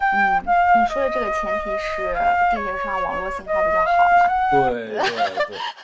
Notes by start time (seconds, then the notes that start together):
0.00 G5
0.45 F5
0.88 D#5
2.14 F5
2.55 C#5
3.46 D#5
3.86 F5
4.27 F#5